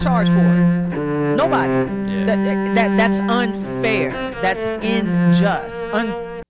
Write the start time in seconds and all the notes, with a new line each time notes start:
0.00 F3
0.95 D3
1.40 C3
1.87 G3
3.63 C3
4.13 C4
4.32 A#3
4.55 A3
4.83 G3
5.04 F3
5.50 A#3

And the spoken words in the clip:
charged for it? Nobody. Yeah. That that that's unfair. That's unjust. Un